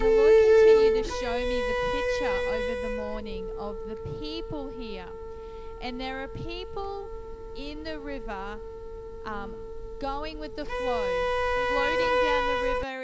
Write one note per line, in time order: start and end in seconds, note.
0.00 1.04 A4
1.09 3.19 B4
3.19 10.69 A4
10.69 12.83 B4